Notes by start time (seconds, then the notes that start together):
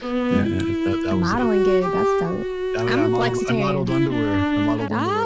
0.01 B3
0.44 E4
1.37 F#4
1.81 G4
2.25 F#4
3.88 E4
4.10 D4
4.79 C#4